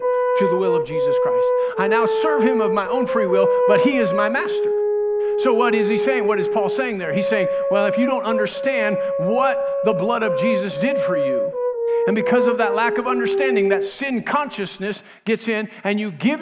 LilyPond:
\new Staff \with { instrumentName = "horn" } { \time 4/4 \tempo 4 = 138 b'4. ais'8 b'2 | a'2~ a'8 b'8 c''8 b'8~ | b'4 cis''4 gis'2~ | gis'1 |
cis''2. c''8 cis''8~ | cis''2.~ cis''8 c''8~ | c''8 cis''2 b'8 ais'4 | b'4 ais'8 gis'8 g'2 | }